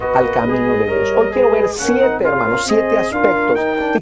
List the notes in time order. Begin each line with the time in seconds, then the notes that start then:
0.00 B3 F#4 B4 D#5
0.21 A#3
0.45 G#3 G#4
0.87 G3 A#4 C#5
1.31 G#3 G#4 B4
1.77 A#3 C#4 A#4 F#5
2.00 C4 D#4
2.23 C#4 F4 G#4 F5
2.43 A#4
2.65 C4 G#4 C5 D#5
3.10 D4 F4 A#4 F5
3.55 D#4 G5
3.79 D4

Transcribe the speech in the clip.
al camino de Dios. Hoy quiero ver siete, hermanos, siete aspectos y